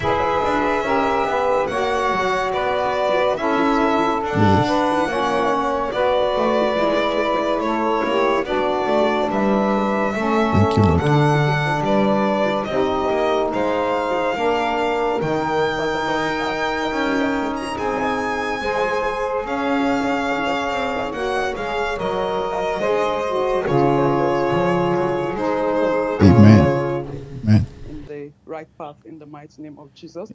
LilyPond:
<<
  \new Staff \with { instrumentName = "violin" } { \time 4/4 \tempo 4 = 71 e''2 fis''4 d''4 | e''4 fis''2 d''4~ | d''4 cis''4 d''4 e''4~ | e''4 fis''4 d''4 dis''4 |
f''2 g''2~ | g''8. ais''16 gis''2 f''4~ | f''4 fis''8 f''8 dis''2 | cis''2 c''4 cis''4 | }
  \new Staff \with { instrumentName = "saxophone" } { \time 4/4 b'4 ais'8 b'8 cis''4 b'4 | a'4. b'8 cis''4 b'4~ | b'4 a'8 g'8 fis'4 b'4 | a'2 b'4 g'4 |
c''4 ais'2.~ | ais'4 gis'4 c''4 cis''4~ | cis''2. c''4 | gis'1 | }
  \new Staff \with { instrumentName = "saxophone" } { \time 4/4 gis'4 g'4 fis'2 | e'4 d'4 cis'4 fis'4 | e'2 d'2 | cis'4 d'2 dis'4~ |
dis'4 d'4 dis'2~ | dis'2 gis'2~ | gis'4 fis'8 gis'8 ais'4 gis'8 fis'8 | f'2 dis'4 f'4 | }
  \new Staff \with { instrumentName = "double bass" } { \time 4/4 e'8 d'8 cis'8 b8 ais8 fis8 b4 | cis'4 d'4 ais4 b8 a8 | gis4 a8 ais8 b8 a8 g4 | a4 d4 g4 c'8 ais8 |
gis4 ais4 dis4 dis'4 | cis'4 c'4 gis4 cis'4~ | cis'8 c'8 ais8 gis8 fis4 gis4 | cis4 f8 fis8 gis4 cis4 | }
>>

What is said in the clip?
Father, we are not gathered here for any other purpose, but to still uplift your name, Oh, yes. to learn more of how to be your children. We thank you for the book that has been chosen Thank you, Lord. to begin this Readers Club, the Pilgrims journey. Father, Lord, we ask as we are pilgrims here, all of us Christians on this planet Earth, we ask that you will continue to guide us till we reach home, Amen. heaven, Amen. in the right path, in the mighty name of Jesus.